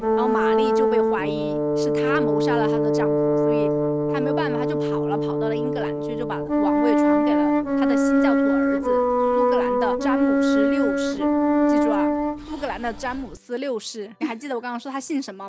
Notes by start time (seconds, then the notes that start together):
0.00 A3
1.17 D3
6.47 D4
7.64 C#4
8.81 B3
9.97 C#4
11.18 D4